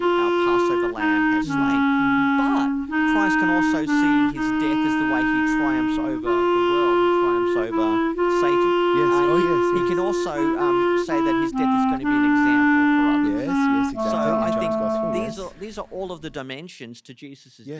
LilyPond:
\new Staff \with { instrumentName = "clarinet" } { \time 4/4 \tempo 4 = 125 f'2 dis'4 cis'4~ | cis'2 dis'2 | d'4 dis'2.~ | dis'4 f'2. |
e'4 f'2.~ | f'4. e'8 f'4 e'4 | c'4 d'2. | cis'4 a2. | }